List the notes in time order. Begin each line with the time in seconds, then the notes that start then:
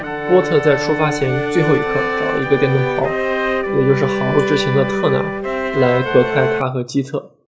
0.00 D3 D4 A4 F#5
1.22 D4 A4 D5
1.82 C4
2.43 B3 G4 G5
3.04 C4 C5 D#5
3.62 G3 B4 D5
5.42 C4 C5 E5
5.74 B3
6.03 A3 A4 F#5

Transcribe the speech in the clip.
波特在出发前最后一刻找了一个电灯泡，也就是毫不知情的特纳来隔开他和基特。